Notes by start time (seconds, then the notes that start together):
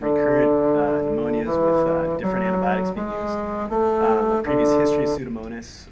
0.00 D3
1.44 E3
2.22 F#3
2.95 G#3
3.69 A3
4.43 D3